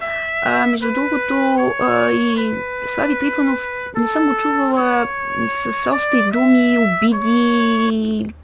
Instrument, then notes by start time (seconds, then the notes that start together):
trumpet
0.00 E5
0.81 B4
1.56 C#5
2.36 B4
3.94 A4
4.75 C#5
5.91 D5
6.31 E5
7.11 C#5